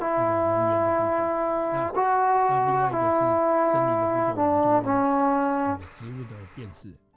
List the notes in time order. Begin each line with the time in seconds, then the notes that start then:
0.00 E4
1.95 F#4
2.92 E4
4.35 D4
4.83 C#4